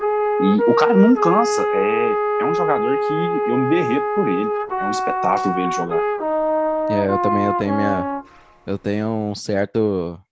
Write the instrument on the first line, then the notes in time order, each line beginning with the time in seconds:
trombone
0.00 G#4
0.58 A#4
1.15 G#4
4.70 F#4
5.90 G#4
6.20 D#4
7.08 F4
7.65 C#4